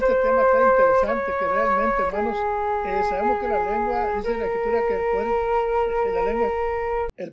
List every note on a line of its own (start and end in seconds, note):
0.00 1.05 C5
1.06 2.11 C#5
2.12 4.23 G#4
4.23 7.10 A#4